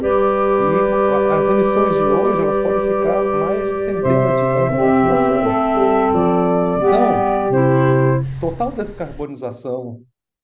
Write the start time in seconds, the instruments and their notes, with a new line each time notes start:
0.00 tuba G3, clarinet G4, saxophone B4, flute D5
4.01 tuba C3, saxophone C5, flute E5
4.69 tuba C4, clarinet C4, saxophone G4
5.07 tuba B3
5.41 tuba A3, saxophone A4
5.75 tuba G3
6.13 tuba F3, flute D5
6.78 tuba G3, clarinet B3, saxophone G4
7.49 tuba C3, clarinet E4, flute C5